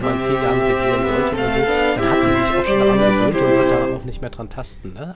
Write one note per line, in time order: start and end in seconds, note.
0.00 0.67 C3
0.00 1.65 C4
0.00 1.32 G4
0.00 1.34 E5
0.69 1.02 C4
1.02 1.35 B3
1.32 1.66 A3
1.32 1.97 A4
1.32 1.98 F5
1.66 1.96 B3
1.66 1.99 D4
1.96 2.62 C4
1.96 2.48 E4
1.96 2.30 G4
1.96 2.64 E5
2.33 2.98 C5
2.50 2.66 F4
2.65 3.31 G3
2.65 2.99 G4
2.65 3.31 D5
2.98 3.31 D4
2.98 3.30 B4
3.31 3.97 C3
3.31 3.97 E4
3.31 3.97 G4
3.31 3.98 C5